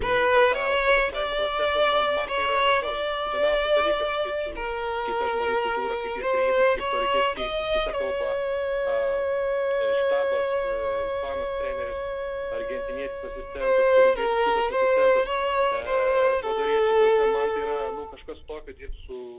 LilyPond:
\new Staff \with { instrumentName = "violin" } { \time 4/4 \tempo 4 = 106 b'4 cis''4 d''2 | cis''4 d''2. | ais'2. c''4 | cis''4 dis''4 cis''2~ |
cis''1~ | cis''1 | c''4 ais'4 c''4 cis''4 | c''4 a'2. | }